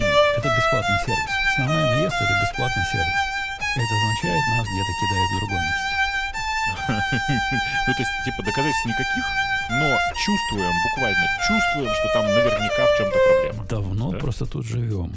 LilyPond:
\new Staff \with { instrumentName = "violin" } { \time 4/4 \tempo 4 = 142 d''4 e''4 f''8 a''8 g''4 | dis''4 f''4 g''2~ | g''8 gis''8 ais''4 a''4 ais''4~ | ais''4 g''2 a''4 |
g''1 | a''4 g''2 f''4 | ais''4 a''4 g''4 f''4 | dis''4 d''8 dis''16 f''16 d''4 c''4 | }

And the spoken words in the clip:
Это бесплатный сервис. Основной наезд– это бесплатный сервис. Это означает, нас где-то кидают в другом месте. Ну, то есть, типа, доказательств никаких, но чувствуем, буквально чувствуем, что там наверняка в чем-то проблема. Давно Да? просто тут живем.